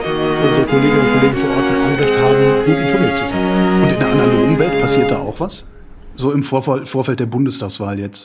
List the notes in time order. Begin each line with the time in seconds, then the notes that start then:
0.00 D#3 A#3 F#4 D#5
0.66 G#3 B3 G#4 F5
1.32 A#3 C#4 F#4 F#5
1.99 G#3 C4 G#4
2.64 C#4 F5
3.29 F#3 A#4 D#5
3.93 G#3 C4 G#4
4.58 C#3 G#3 F5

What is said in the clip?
unsere Kolleginnen und Kollegen vor Ort ein Anrecht haben, gut informiert zu sein. Und in der analogen Welt passiert da auch was? So im Vorfeld der Bundestagswahl jetzt?